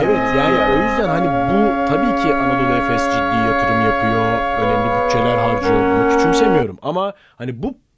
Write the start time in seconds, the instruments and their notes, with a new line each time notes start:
0.00 bassoon C4, clarinet G#4, oboe D#5, flute G#5
1.03 bassoon C#4, oboe C#5, flute F5
4.59 bassoon B3
5.60 bassoon A#3, clarinet C#4, flute F#5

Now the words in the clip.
Evet yani o yüzden hani bu tabii ki Anadolu Efes ciddi yatırım yapıyor, önemli bütçeler harcıyor. Bunu küçümsemiyorum ama hani bu